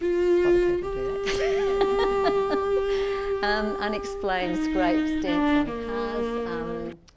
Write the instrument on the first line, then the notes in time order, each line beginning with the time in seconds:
viola
0.01 F4
0.82 G4
4.41 D#4
5.26 D4
5.66 A#3